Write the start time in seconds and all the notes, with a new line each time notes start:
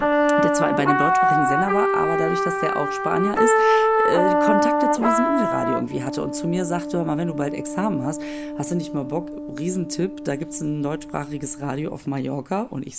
0.00 D4
0.85 F#4
1.67 G4
3.36 A4
4.14 D4
5.03 E4
5.83 D4